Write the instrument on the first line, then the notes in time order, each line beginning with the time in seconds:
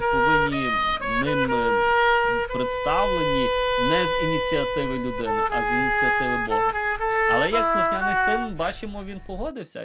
oboe
0.00 A#4
0.51 D#5
1.00 C#5
1.25 B4
1.48 A#4
2.49 B4
5.25 A4
5.50 G#4
6.49 A4
6.73 G#4
6.99 A4
7.51 E4
7.99 F#4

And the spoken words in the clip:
повинні ним представлені не з ініціативи людини, а з ініціативи Бога. Але як слухняний син, бачимо, він погодився.